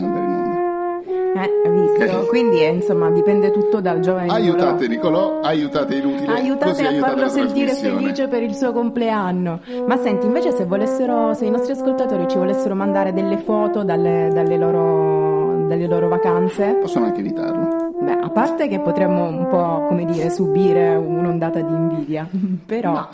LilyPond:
\new Staff \with { instrumentName = "horn" } { \time 4/4 \tempo 4 = 87 f'4. fis'8 gis'4 ais'4 | gis'4. fis'8 f'4 dis'4 | cis'1~ | cis'2 b4. c'8 |
d'8 b8 c'4. d'8 e'8 f'8 | g'2. a'4 | g'8 f'8 e'4 f'8 e'8 d'4 | c'8 d'8 e'16 f'16 g'4 f'8 e'4 | }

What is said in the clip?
ad andare in onda. Eh, visto? Quindi eh, insomma dipende tutto dal giovane Aiutate Nicolò. Nicolò, aiutate Inutile, Aiutate a aiutate farlo sentire felice per il suo compleanno. Ma senti, invece se volessero, se i nostri ascoltatori ci volessero mandare delle foto dalle, dalle loro, dalle loro vacanze, Possono anche evitarlo. beh, a parte che potremmo un po', come dire, subire un'ondata di invidia, però No,